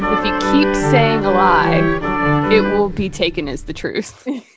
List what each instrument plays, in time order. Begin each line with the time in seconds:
0.00 double bass F#3, viola D4, trumpet A4, oboe D5
0.21 oboe C5
0.40 double bass G3, oboe B4
0.61 trumpet G4
0.81 double bass D3, oboe A4
1.01 trumpet F#4
1.21 double bass G3, trumpet G4, oboe B4
1.41 double bass F#3
1.61 double bass E3, viola E4, oboe C#5
2.00 double bass F#3, viola D4, trumpet A4, oboe D5
2.22 double bass D3
2.42 double bass G3, oboe B4
2.63 trumpet G4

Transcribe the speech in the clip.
if you keep saying a lie, it will be taken as the truth.